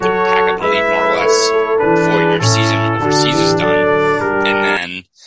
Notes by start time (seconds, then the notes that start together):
0.00 F#3 F#4 A4 C#5
0.60 G#3 E4 B4 E5
1.18 A3 C#5
1.51 A4
1.78 E3 D4 B4
2.09 G#4
2.38 A2 C#4 E4 A4
2.99 D3 D4 F#4
3.31 E3 G4
3.60 F#3 A4 D5
4.20 G3 G4 A#4